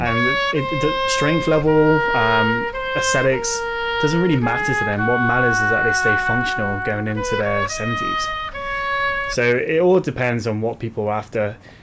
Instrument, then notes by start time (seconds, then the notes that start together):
oboe
0.05 C#5
0.54 C5
1.66 A#4
2.73 C5
3.31 A#4
4.41 G#4
4.96 F#4
7.15 B4
7.43 C#5
7.69 D#5
8.53 C#5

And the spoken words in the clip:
And it, the strength level, um, aesthetics, doesn't really matter to them. What matters is that they stay functional going into their 70s. So it all depends on what people are after.